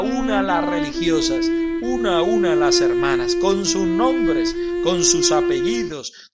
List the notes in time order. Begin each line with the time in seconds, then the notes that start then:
0.00 C4
0.47 D4
0.94 E4
1.83 F4
3.64 E4
4.54 F4